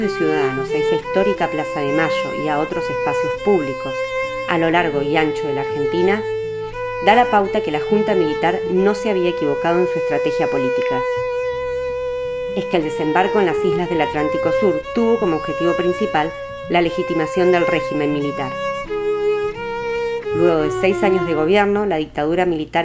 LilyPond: \new Staff \with { instrumentName = "violin" } { \time 4/4 \tempo 4 = 89 g'4 a'8 b'8 c''2 | b'4 c''2 a'4~ | a'2 b'4 a'4~ | a'4 b'2.~ |
b'2. ais'4 | gis'8 ais'8 c''4 cis''2~ | cis''4 c''2 cis''4 | gis'4 ais'4 gis'8 fis'8 f'4 | }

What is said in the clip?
de ciudadanos a esa histórica Plaza de Mayo y a otros espacios públicos a lo largo y ancho de la Argentina da la pauta que la Junta Militar no se había equivocado en su estrategia política. Es que el desembarco en las islas del Atlántico Sur tuvo como objetivo principal la legitimación del régimen militar. Luego de seis años de gobierno, la dictadura militar